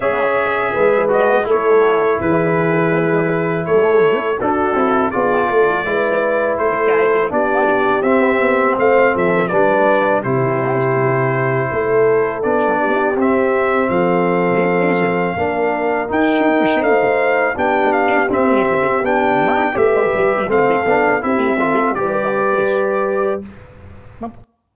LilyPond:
<<
  \new Staff \with { instrumentName = "trumpet" } { \time 4/4 \tempo 4 = 82 e''4. dis''8 cis''4 b'4~ | b'4 cis''4 a'4 d''4~ | d''4 c''4 d''4 e''4 | f''8 e''8 d''4 c''2~ |
c''4 d''4 e''4 f''4~ | f''2 g''4 f''4 | g''8 f''8 e''4 g''4 e''4 | f''4 e''4 d''2 | }
  \new Staff \with { instrumentName = "horn" } { \time 4/4 cis''4 b'4 a'4 gis'4~ | gis'4 a'4 fis'4 gis'8 a'8 | b'4 a'4 g'2 | c''8 a'8 b'4 g'2 |
a'4. g'4. a'4~ | a'4 ais'2 c''4 | g'2. b'4 | a'4 g'8 a'8 b'2 | }
  \new Staff \with { instrumentName = "trombone" } { \time 4/4 gis'4. fis'8 e'2~ | e'2 d'8 e'8 f'4 | e'2 d'4 c'4~ | c'4 d'4 e'2~ |
e'4 d'4 c'2~ | c'4 d'4 dis'2 | d'4 c'4 d'4 g'4 | c'8 d'8 e'8 f'8 g'2 | }
  \new Staff \with { instrumentName = "tuba" } { \time 4/4 cis'4 gis4 a4 e4~ | e4 a4 d'8 c'8 b8 a8 | gis4 a4 b4 c'8 b8 | a8 f8 g4 c2 |
a4 b4 c'4 f4~ | f4 ais4 dis'4 a4 | b4 c'4 b4 a8 g8 | a8 b8 c'4 g2 | }
>>